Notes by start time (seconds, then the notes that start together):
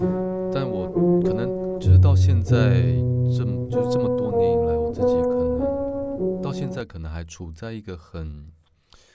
0.00 F#3
0.94 F3
1.22 F#3
1.83 F#2
2.49 B2
3.72 B3
4.31 A#3
4.99 B3
5.58 C#4
6.18 F#3